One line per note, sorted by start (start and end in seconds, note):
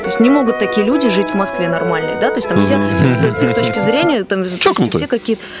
0.00 0.44 A#3
0.00 0.87 F#4
0.00 0.45 C#5
0.00 0.22 F#5
0.22 0.44 E5
0.45 0.67 B3
0.45 1.30 B4
0.45 0.89 D#5
0.67 0.89 F#4
0.87 1.96 E4
0.87 1.10 E4
0.87 1.74 G#5
1.10 1.32 D#4
1.30 1.53 C#4
1.30 1.96 C#5
1.53 1.74 B3
1.74 1.99 A3
1.74 2.39 F#5
1.97 2.18 B3
1.97 2.41 D#4
1.97 3.29 B4
2.18 2.40 A3
2.42 2.65 G#3
2.42 3.73 E4
2.42 3.08 G#5
2.67 2.85 F#3
2.85 3.28 E3
3.08 3.30 G5
3.31 3.72 A3
3.31 3.76 C5
3.31 4.15 F5
3.72 4.15 B3
3.72 4.15 D4
3.72 4.15 D5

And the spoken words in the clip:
То есть не могут такие люди жить в Москве нормальные, да? То есть там все с, с их точки зрения, там все какие-то.